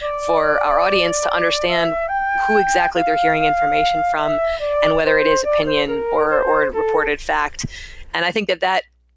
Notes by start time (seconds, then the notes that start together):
0.00 D5
1.68 E5
2.08 G5
2.94 F5
4.17 E5
4.59 D5
5.04 C5
5.43 D5
5.65 C5
5.87 A#4
6.30 C5
6.72 A4